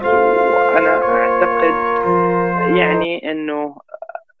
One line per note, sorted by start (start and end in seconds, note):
0.00 1.05 A3
0.00 2.80 F4
0.00 1.52 C5
0.00 1.01 F5
1.01 2.04 A#3
1.01 2.03 C#5
1.52 2.54 A#4
2.03 3.05 F3
2.03 3.05 C5
2.56 3.05 A4
2.83 3.05 D#4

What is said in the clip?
وأنا أعتقد يعني إنه